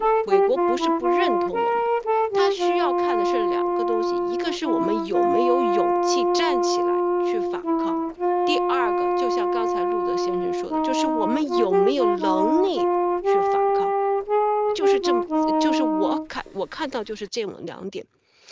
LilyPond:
\new Staff \with { instrumentName = "saxophone" } { \time 4/4 \tempo 4 = 118 a'8 g'8 f'8 e'8 f'4 ais'4 | a'8 g'8 f'2.~ | f'4 e'4 f'2~ | f'2. e'4 |
f'1~ | f'4 dis'4. f'8 g'8 f'8 | dis'4 f'4 g'2 | gis'4 g'8 f'8 dis'2 | }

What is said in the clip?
美国不是不认同我们，他需要看的是两个东西，一个是我们有没有勇气站起来去反抗，第二个就像刚才路德先生说的，就是我们有没有能力去反抗，就是这么，就是我看我看到就是这么两点，